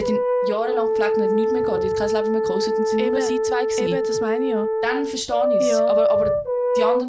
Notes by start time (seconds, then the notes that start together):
0.00 B4
0.56 A4
5.29 D5
6.45 B4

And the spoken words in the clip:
hat ihn jahrelang gepflegt und hat nichts mehr gehabt. Die hat kein Leben mehr gehabt, außer sind nur Eben. sie zwei gewesen. Eben, das meine ich ja. Dann verstehe ich es. Ja. Aber, aber die andere